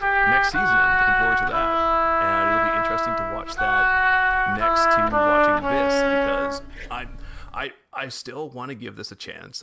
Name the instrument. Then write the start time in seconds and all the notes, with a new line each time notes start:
oboe
0.00 G4
0.53 F#4
1.51 E4
3.57 F#4
4.59 E4
5.10 D4
5.60 C#4